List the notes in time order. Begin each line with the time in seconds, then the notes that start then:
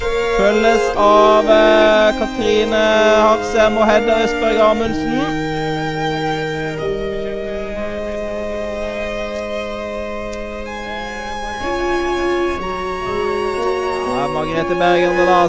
0.00 A#3 A#4 C#5 F5
0.48 G#4 C5
0.95 D#4 G4 A#4 G5
1.43 D4 F4
1.92 C4 D#4 C5
2.41 A#3
2.90 G#3 F5
3.87 A#3 D4 A#4
4.83 D#3 D#4 G5
6.78 G3 D#5
7.74 G#3 C5
10.65 G#5
11.59 C#4 F4 C#5
12.57 F#3 F#4 A#5
13.06 G#3
13.56 A#3
14.04 B3
14.52 C#4 F4 G#5
15.00 B4